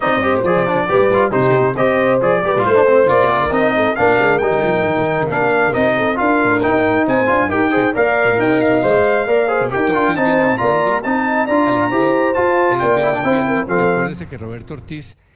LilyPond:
<<
  \new Staff \with { instrumentName = "trumpet" } { \time 4/4 \tempo 4 = 136 dis''4 d''2 c''4 | dis''4 d''4 c''4 d''4 | dis''4 f''4 g''2 | f''4 dis''4 f''4 g''4 |
gis''4 g''4 f''4 g''8 f''8~ | f''2 g''4 a''4 | ais''4 a''4 ais''2 | a''4 g''2 f''4 | }
  \new Staff \with { instrumentName = "horn" } { \time 4/4 d''8 c''4. b'4 g'4 | c''4. b'8 c''4. ais'8~ | ais'8 a'8 ais'2.~ | ais'4. a'8 ais'2 |
c''4 ais'8 c''8 d''4 dis''4~ | dis''4 d''8 c''8 ais'4 c''4 | d''4 dis''4 d''4 c''4~ | c''4 d''4 c''8 ais'8 a'4 | }
  \new Staff \with { instrumentName = "trombone" } { \time 4/4 dis'8 g'8 gis'8 d'8 g'8 f'8 dis'4 | g'4 gis'8 g'16 f'8 d'16 c'8 f'4 | dis'4 d'4 dis'2 | d'4 dis'4 f'4 dis'4~ |
dis'8 f'8 g'8 gis'8 ais'2 | c''4 ais'8 gis'8 g'8 f'8 dis'4 | f'4 dis'4 f'4 g'4 | f'4. e'16 d'16 e'4 c'4 | }
  \new Staff \with { instrumentName = "tuba" } { \time 4/4 c'4 f4 g4 c4 | c'4 f8 g8 a4 ais4 | c'4 ais8 gis8 g8 f8 dis4 | ais4 c'4 d'4 dis'4 |
c'8 d'8 dis'4 ais4 dis'4 | gis4 ais4 dis'8 d'8 c'4 | ais4 c'4 d'4 e'4 | f'4 ais4 c'4 f4 | }
>>